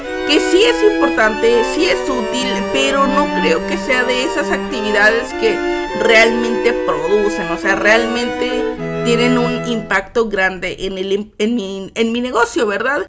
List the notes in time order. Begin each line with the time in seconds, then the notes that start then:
0.00 D#4 F#4 B4 F#5
0.61 E4 G#5
1.19 D4 F#4 D5 A5
1.50 C4
1.77 B3 A#5
2.09 A3
2.37 G3 G4
2.69 A3
2.96 G3 D4 A5
3.25 F#3
3.54 G3 G4 A#5
3.84 A3
4.14 A#3
4.39 G3
4.70 C4 D#5 A5
5.00 A#5
5.15 A5
5.28 D4 F4 F5
5.87 D#4 F#4 C5
6.18 B4
7.00 E4 G#5
7.62 A3 C#5 F#5
8.19 B3 D#4 B4
8.50 A4
8.76 E3 B3 G#4 E5